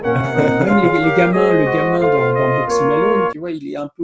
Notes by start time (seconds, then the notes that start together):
0.00 A#3 C#4 A#4 F#5
0.34 C4 D#4
0.67 C#4 F4 G#4 F5
1.01 G4 A#4
1.32 G#3 G#4 C5 D#5
1.65 F#4
1.99 A3 F4 F5
2.34 D#5
2.67 A#3 A#4 C#5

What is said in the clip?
Tu vois. Même les, gamins, le gamin dans, dans Boxy Malone, tu vois, il est un peu